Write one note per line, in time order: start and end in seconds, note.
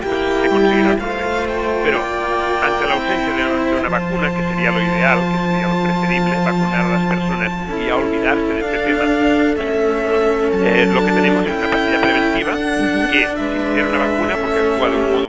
0.00 0.50 A#3
0.00 0.99 E4
0.00 0.96 G4
0.00 0.95 G5
0.50 0.98 G3
0.98 1.94 A3
0.98 2.90 F4
0.98 1.94 C5
0.98 1.47 F5
1.48 3.86 G5
1.94 2.88 A#3
1.94 2.89 D5
2.88 3.84 C4
2.88 3.85 E4
2.88 7.65 C5
3.86 7.67 F3
3.86 7.68 F4
3.86 8.59 A5
7.67 8.60 C#4
7.67 8.62 E4
7.67 13.37 A4
8.59 9.55 D4
8.59 9.57 D4
8.59 9.54 F5
9.55 10.50 A3
9.55 10.97 C#4
9.55 10.51 E5
10.52 11.47 F#3
10.52 11.46 A5
10.97 11.44 D4
11.46 12.42 C#4
11.46 12.41 E4
11.46 12.39 G5
12.39 14.32 D4
12.39 13.37 D4
12.39 13.35 F#5
13.35 14.33 G#3
13.35 14.31 B4
13.35 15.25 E5
14.31 15.25 A3
14.31 15.25 C#4
14.31 14.78 A4
14.81 15.25 G4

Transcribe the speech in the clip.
esto si se conseguirá alguna vez. Pero ante la ausencia de, una vacuna, que sería lo ideal, que sería lo preferible, vacunar a las personas y ya olvidarse de este tema, perdón, eh, lo que tenemos es una pastilla preventiva que, sin ser una vacuna, porque actúa de un modo